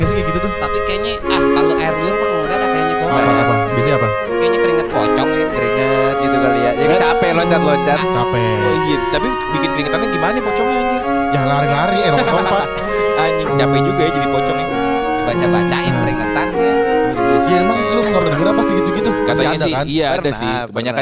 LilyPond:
<<
  \new Staff \with { instrumentName = "flute" } { \time 4/4 \tempo 4 = 98 dis''2 cis''4 dis''4 | fis''4 f''4 dis''4 cis''4 | dis''2 f''4 fis''4 | gis''4 ais''2. |
gis''4 fis''4 f''2 | dis''2 f''2 | fis''4 gis''2 fis''4 | f''4 dis''4 cis''4 b'4 | }
  \new Staff \with { instrumentName = "viola" } { \time 4/4 c''2 gis'4 c''4 | dis''4 cis''4 c''4 ais'4 | gis'8 ais'8 c''4 cis''2~ | cis''2. dis''4~ |
dis''4 c''4 cis''2~ | cis''4 c''4 cis''2~ | cis''2~ cis''8 c''8 ais'4 | gis'8 cis''4 c''8 gis'2 | }
  \new Staff \with { instrumentName = "clarinet" } { \time 4/4 gis'2 f'4 gis'4~ | gis'2. f'4 | dis'4 gis'2 ais'4 | gis'4 fis'2. |
gis'2. ais'4~ | ais'4 gis'2. | cis'8 dis'8 f'4 dis'4 cis'8 dis'8 | f'8 fis'8 gis'4 e'4 dis'4 | }
  \new Staff \with { instrumentName = "double bass" } { \time 4/4 gis2 cis'4 gis4 | c'4 cis'4 gis4 ais4 | c'4 gis4 cis'4 ais4 | f4 fis4 fis'8 f'8 dis'8 cis'8 |
c'4 gis4 cis'8 c'8 ais8 gis8 | fis4 gis4 cis4 cis'8 c'8 | ais4 f4 fis8 gis8 ais8 c'8 | cis'4 gis4 cis'4 gis4 | }
>>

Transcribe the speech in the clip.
gak sih kayak gitu tuh? Tapi kayaknya ah kalau air liur mah enggak dah kayaknya kok. Enggak Apa ya? apa? Biasanya apa? Kayaknya keringet pocong kali. Keringet gitu kali ya. Ya kan capek loncat-loncat. Capek. Oh iya, tapi bikin keringetannya gimana nih pocongnya anjir? Ya lari-lari, eh lompat-lompat. Anjing capek juga ya jadi pocong ya. Dibaca-bacain keringetan dia. Oh iya sih. Iya emang bener. lu gak pernah denger apa kayak gitu-gitu? Katanya ada sih kan? iya ada Pernah, sih kebanyakan